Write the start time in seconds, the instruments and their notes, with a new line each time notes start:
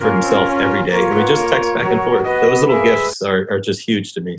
0.00 double bass A#3, saxophone C#4 F4, trumpet A#4
0.22 double bass C4
0.45 double bass C#4
0.88 double bass A#3, saxophone F4 A#4, trumpet C#5
1.13 double bass B3
1.34 double bass A#3
1.81 double bass F#3, saxophone F#4
2.22 double bass B3, saxophone B4, trumpet D#5
2.67 double bass A#3, saxophone G#4, trumpet E5
2.91 double bass G#3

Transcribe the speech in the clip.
for himself every day. And we just text back and forth. Those little gifts are, are just huge to me.